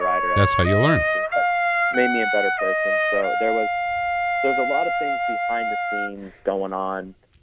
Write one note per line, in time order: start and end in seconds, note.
0.00 0.63 C#5
0.63 1.28 D#5
1.31 1.93 F5
1.93 2.58 F#5
2.58 3.22 D#5
3.23 6.13 F5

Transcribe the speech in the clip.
rider. That's how you learn. made me a better person. So there was there's a lot of things behind the scenes going on